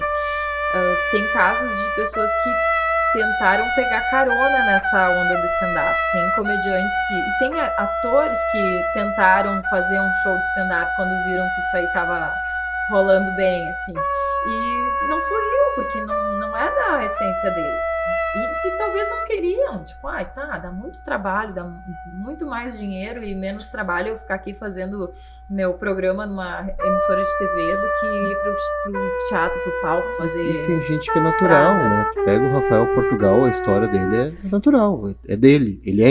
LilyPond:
\new Staff \with { instrumentName = "trumpet" } { \time 4/4 \tempo 4 = 56 d''2 e''4 fis''4 | g''8 fis''8 e''4 fis''4 e''4~ | e''4 fis''2.~ | fis''4 cis''2 d''4 |
e''2 fis''2~ | fis''1~ | fis''4 d''2 b'4~ | b'4 a'4 g'4 fis'4 | }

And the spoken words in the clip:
Uh, tem casos de pessoas que tentaram pegar carona nessa onda do stand-up. Tem comediantes e, e, tem atores que tentaram fazer um show de stand-up quando viram que isso aí estava rolando bem, assim. E não fluiu, porque não, não é da essência deles. E, e talvez não queriam. Tipo, ai, ah, tá, dá muito trabalho, dá muito mais dinheiro e menos trabalho eu ficar aqui fazendo meu programa numa emissora de TV do que ir pro, pro teatro, pro palco fazer. E tem gente que é natural, estrada. né? Tu pega o Rafael Portugal, a história dele é, é natural, é dele, ele é